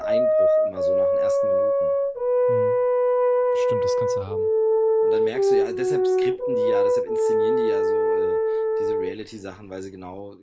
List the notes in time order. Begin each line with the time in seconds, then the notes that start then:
0.00 D#5
0.74 C#5
2.15 B4
4.27 A4
5.33 G4
5.66 F#4
6.39 B4
7.06 A4